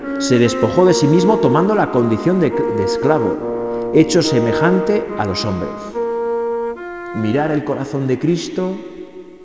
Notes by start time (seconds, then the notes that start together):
0.00 C#4
0.42 C4
0.84 A#3
1.69 G#3
2.49 A#3
3.38 A#2
4.22 D#3
5.07 G#3
5.92 A#3
6.74 F4